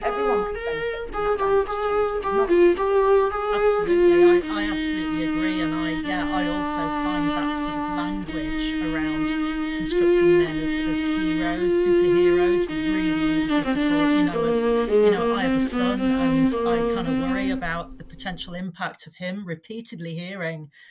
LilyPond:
\new Staff \with { instrumentName = "viola" } { \time 4/4 \tempo 4 = 109 gis'4 ais'4 gis'8 g'8 gis'4 | g'8 f'8 g'4 gis'4 f'4 | dis'2. d'4~ | d'2. dis'4~ |
dis'2 f'4 dis'4~ | dis'4 f'2 dis'4~ | dis'8 d'16 c'16 d'4 ais4 gis8 ais8 | c'8 b8 c'4 ais4 c'4 | }